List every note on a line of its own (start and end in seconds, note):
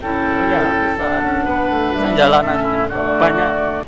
0.00 0.97 C#4
0.00 0.97 E4
0.00 1.45 A4
0.00 0.96 G5
0.97 1.21 D4
0.97 2.41 D4
0.97 1.93 F#5
1.22 1.45 C#4
1.45 1.69 B3
1.45 2.41 B4
1.69 1.93 A3
1.93 2.42 G3
1.93 2.89 E5
2.41 2.90 A3
2.41 2.89 C#4
2.41 2.62 A4
2.62 2.87 E4
2.88 3.83 D3
2.88 3.83 A3
2.88 3.83 F#4
2.88 3.83 D5